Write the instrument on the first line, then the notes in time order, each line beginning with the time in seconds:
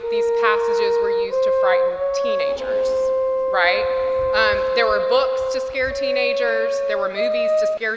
horn
0.00 A#4
1.29 C5
1.92 C#5
2.57 C5
5.87 C#5
7.14 D#5